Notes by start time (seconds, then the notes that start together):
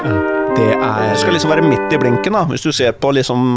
0.00 D#4 G4 A#4
0.06 D#4
0.49 C4 C5
0.94 F#3 D4 A4 D5
1.38 G3 G4 B4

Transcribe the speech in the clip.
Ja. Det er Du skal liksom være midt i blinken, da, hvis du ser på liksom